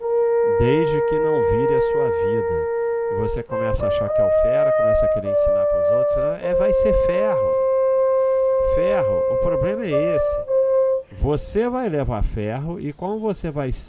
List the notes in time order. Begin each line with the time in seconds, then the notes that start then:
0.00 A#4
3.49 C5
3.80 D5
4.07 D#5
5.24 D5
6.42 C5
9.90 D5
10.47 C5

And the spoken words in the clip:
Desde que não vire a sua vida e você começa a achar que é o fera, começa a querer ensinar para os outros, é vai ser ferro. Ferro. O problema é esse. Você vai levar ferro e como você vai